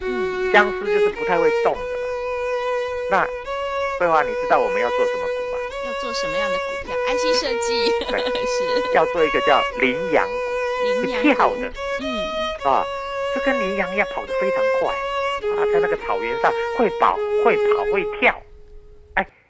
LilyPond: \new Staff \with { instrumentName = "violin" } { \time 4/4 \tempo 4 = 105 fis'4. gis'8 ais'4 b'4~ | b'2 cis''4 b'4~ | b'2 cis''2 | b'4 ais'4 b'2 |
cis''4 b'2.~ | b'8 cis''8 dis''4 cis''2~ | cis''4 c''4 cis''4 gis'4 | ais'2 gis'2 | }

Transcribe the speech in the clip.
嗯，僵尸就是不太会动的嘛。那桂花，你知道我们要做什么股吗？要做什么样的股票？IC 设计对 是要做一个叫羚羊股羚羊股跳的，嗯，啊，就跟羚羊一样跑得非常快。哇，在那个草原上会跑会跑会跳。哎，